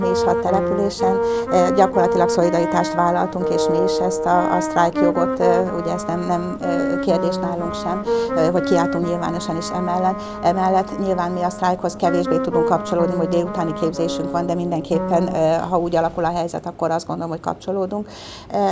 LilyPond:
\new Staff \with { instrumentName = "bassoon" } { \time 4/4 \tempo 4 = 125 ais4 f4 ais4 c'4 | ais4 dis'2 dis4~ | dis4 dis'4~ dis'16 d'8 c'8 ais8 gis16~ | gis4.~ gis16 cis'4 fis4 gis16~ |
gis8. ais8 c'8 cis'4 gis4~ gis16~ | gis1~ | gis4 cis'8 c'8 ais8 gis8 fis4 | gis4 cis2 fis4 | }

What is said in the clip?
mi is hat településen, gyakorlatilag szolidaritást vállaltunk, és mi is ezt a, a sztrájk jogot, ugye ez nem, nem kérdés nálunk sem, hogy kiáltunk nyilvánosan is emellett. Emellett nyilván mi a sztrájkhoz kevésbé tudunk kapcsolódni, hogy délutáni képzésünk van, de mindenképpen, ha úgy alakul a helyzet, akkor azt gondolom, hogy kapcsolódunk.